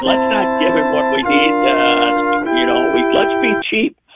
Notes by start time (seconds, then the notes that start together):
0.00 C4 C5 A5
0.06 E4
1.21 D4 F4 A#4 F5
2.44 E4 G4 G5